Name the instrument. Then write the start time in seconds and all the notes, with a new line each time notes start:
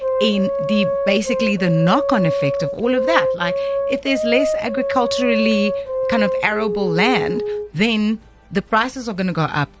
horn
0.00 C5
0.31 C#5
1.24 C5
1.56 C#5
2.81 C5
3.38 C#5
4.04 D#5
4.65 C#5
5.85 C5
6.47 G#4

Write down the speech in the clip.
en die basically the knock-on effect of all of that. Like if there's less agriculturally kind of arable land, then the prices are going to go up.